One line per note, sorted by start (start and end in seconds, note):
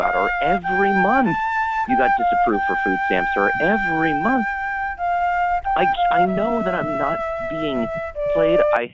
0.00 0.61 F5
0.62 1.24 G5
1.24 1.86 A5
1.88 2.18 G5
2.18 2.49 F5
2.51 4.97 G5
4.97 5.60 F5
5.64 5.95 G5
5.96 6.26 F5
6.26 8.14 E5
8.14 8.76 D5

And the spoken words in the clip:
out, or every month you got disapproved for food stamps, or every month. I, I know that I'm not being played. I